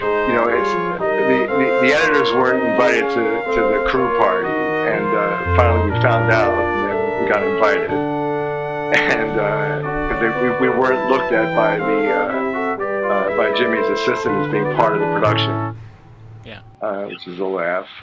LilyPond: <<
  \new Staff \with { instrumentName = "trumpet" } { \time 4/4 \tempo 4 = 122 c''4 cis''4 dis''4 f''4 | cis''4 dis''4 f''2 | cis''4 dis''4 c''2 | ais'4 d''4 e''2 |
fis''1 | d''2 a''4 g''4 | f''4 e''4 d''4 e''8 d''8 | c''4 b'8 c''16 d''16 b'4 a'4 | }
  \new Staff \with { instrumentName = "horn" } { \time 4/4 gis'2 ais'4 c''4 | ais'4. gis'4 ais'8 c''4 | ais'2. a'4 | f'2 ais'4 a'4~ |
a'1~ | a'4 b'2. | a'4 g'8 a'8 b'2~ | b'8 a'4 gis'16 fis'16 gis'4 e'4 | }
  \new Staff \with { instrumentName = "trombone" } { \time 4/4 dis'4 f'4 dis'4 c'4 | f'4 dis'4 cis'4 c'4 | f'4 fis'4 f'4. dis'8 | d'2. cis'4 |
d'1 | fis'2 e'4. d'8 | c'8 d'8 e'8 fis'8 g'8 f'8 e'4~ | e'4 f'8 b8 e'8 d'8 cis'4 | }
  \new Staff \with { instrumentName = "tuba" } { \time 4/4 gis4 g8 f8 g4 a4 | ais4 c'4 cis'4 a4 | ais4 dis4 f4 f,4 | ais,4 ais4 a8 g8 a4 |
d1 | d'8 cis'8 b8 a8 g8 fis8 e4 | a8 b8 c'4 g4 gis4 | a4 d4 e4 a,4 | }
>>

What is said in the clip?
you know, it's the, the, the editors weren't invited to to the crew party, and uh, finally we found out, and then we got invited, and because uh, we we weren't looked at by the uh, uh, by Jimmy's assistant as being part of the production. Uh, which is a laugh.